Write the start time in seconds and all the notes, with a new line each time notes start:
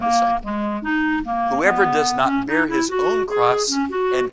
0.00 A#3
0.43 G#3
0.82 D#4
1.24 A#3
1.63 B3
2.23 C#4
2.46 D#4
2.67 E4
2.88 F#4
3.27 G#4
3.67 C#4
3.88 F#4